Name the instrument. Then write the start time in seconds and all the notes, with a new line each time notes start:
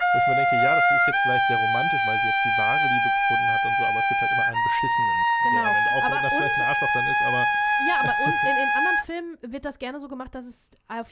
trumpet
0.00 F5
1.12 G5
4.53 A#5
5.64 G#5